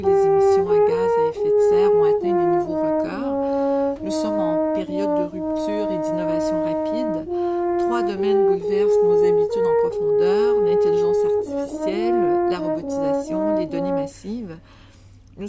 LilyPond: \new Staff \with { instrumentName = "horn" } { \time 4/4 \tempo 4 = 136 g'4. gis'8 ais'4 gis'4~ | gis'4 f'4 dis'4 cis'4~ | cis'4 dis'2 d'4 | dis'1~ |
dis'8 f'2 g'4 gis'8~ | gis'4. ais'4 gis'4.~ | gis'2 cis'8 dis'8 f'4~ | f'8 dis'8 cis'4 dis'4 cis'4 | }